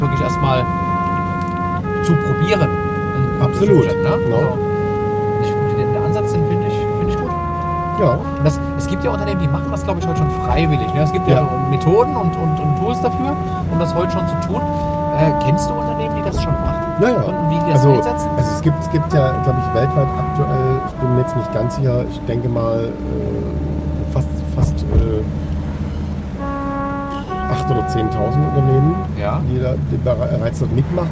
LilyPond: \new Staff \with { instrumentName = "trombone" } { \time 4/4 \tempo 4 = 66 f'2 gis'2 | ais'4 gis'2. | f'4 cis'2 fis'4~ | fis'2. e'4 |
d'2 e'4 d'4~ | d'8 e'8 fis'2 e'4 | d'1~ | d'4 cis'4 fis'2 | }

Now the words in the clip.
wirklich erstmal zu probieren. Absolut, Ne? genau. Also, ich, den, Ansatz, den finde ich, finde ich gut. Ja, Und das, es gibt ja Unternehmen, die machen das, glaube ich, heute schon freiwillig. Ne? Es gibt ja, Ja. so Methoden und, und, und Tools dafür, um das heute schon zu tun. Äh, kennst du Unternehmen, die das schon machen? naja. Und wie die das Also, einsetzen? also es gibt, es gibt ja, glaube ich, weltweit aktuell, ich bin mir jetzt nicht ganz sicher, ich denke mal äh, fast, fast äh, 8.000 oder 10.000 Unternehmen, Ja. die, da, die bereits dort mitmachen.